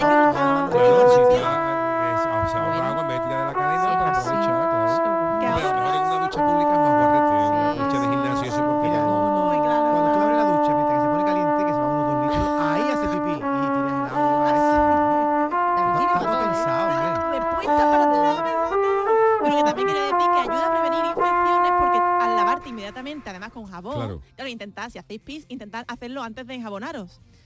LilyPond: \new Staff \with { instrumentName = "trombone" } { \time 4/4 \tempo 4 = 85 d'8 cis'8 b4 e'2~ | e'4 fis'4 e'2 | fis'4 d'2 cis'4 | d'1~ |
d'2. cis'4 | d'2 f'4 e'4~ | e'4 d'4 e'8 g'8 a'8 d'8 | g'8 f'8 e'4 f'2 | }